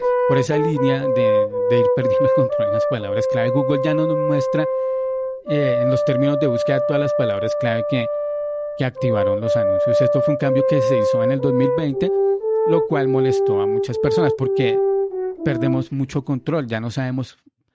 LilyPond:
\new Staff \with { instrumentName = "horn" } { \time 4/4 \tempo 4 = 121 b'4 a'8 b'8 c''4 b'4 | c''4 d''4 c''2~ | c''2. d''4~ | d''1~ |
d''2 c''4 d''4~ | d''4 c''2 b'4 | g'4 a'4 g'2 | a'4 g'4. fis'8 e'4 | }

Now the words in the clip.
por esa línea de, ir perdiendo el control en las palabras clave. Google ya no nos muestra eh, en los términos de búsqueda todas las palabras clave que, que activaron los anuncios. Esto fue un cambio que se hizo en el 2020, lo cual molestó a muchas personas porque perdemos mucho control, ya no sabemos